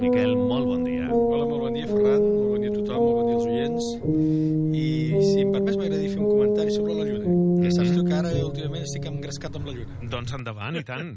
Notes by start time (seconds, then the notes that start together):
0.00 B3
1.08 A#3
1.87 G#3
2.93 A#3
4.04 D#3
5.11 G3
6.18 G#3
7.23 F3
8.32 C#3